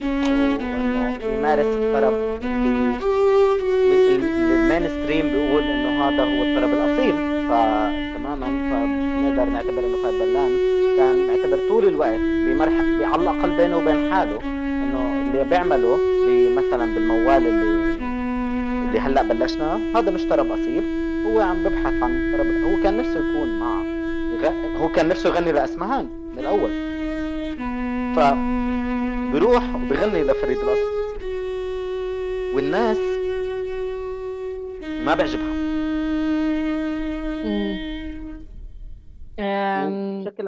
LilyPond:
\new Staff \with { instrumentName = "viola" } { \time 4/4 \tempo 4 = 50 cis'8 b8 a4 b8 g'8 fis'8 e'8 | d'2. cis'4 | fis'2 e'4 d'4 | cis'4 fis'4 e'4 b4 |
e'1~ | e'2 dis'4 b4~ | b4 gis'4 fis'2~ | fis'4 dis'2. | }